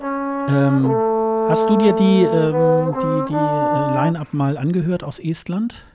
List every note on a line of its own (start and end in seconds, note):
0.00 0.83 C#4
0.84 2.49 A3
2.49 2.91 B3
2.94 3.30 C4
3.30 4.14 D4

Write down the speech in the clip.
Ähm, hast du dir die, ähm, die, die äh, Line-Up mal angehört aus Estland?